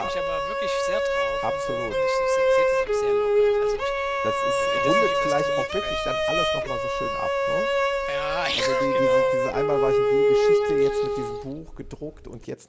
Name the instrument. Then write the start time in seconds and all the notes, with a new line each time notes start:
violin
0.00 C#5
1.90 C5
2.86 G#4
3.78 C#5
5.68 D#5
6.66 C#5
8.57 C5
9.52 G#4